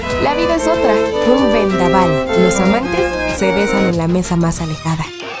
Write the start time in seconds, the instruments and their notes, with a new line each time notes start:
0.00 bassoon G#3, horn B3, violin B4 E5
0.30 violin D5
0.57 bassoon A3, horn E4, violin A4 C5
1.11 bassoon B3, horn D4, violin D5
1.40 violin G4
1.70 bassoon C4, horn C4, violin E5
2.26 bassoon A3, violin A4 F5
2.52 bassoon G3, violin A#4
2.81 bassoon F3, horn F4, violin C5 G#5
3.11 horn D#4
3.36 bassoon A#3, horn C#4, violin A#4 F#5
3.65 bassoon C4, horn D#4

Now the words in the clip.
la vida es otra, un vendaval. Los amantes se besan en la mesa más alejada.